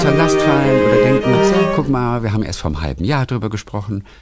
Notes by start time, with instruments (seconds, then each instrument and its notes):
0.00 cello D#3, viola D#4, violin G4 D#5
0.62 cello G#3, violin G#4 C5
1.20 cello G3, viola G4, violin A#4 D#5
1.53 violin C#5